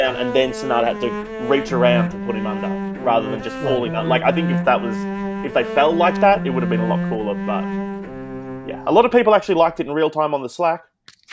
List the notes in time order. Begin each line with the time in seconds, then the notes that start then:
0.00 B3
0.43 A3
0.88 G#3
1.26 A3
1.69 F3
2.10 G3
2.97 C3
3.39 C4
3.84 E3
4.24 F3
4.65 G3
5.48 A3
5.90 G3
6.34 F3
7.19 G3
8.06 C3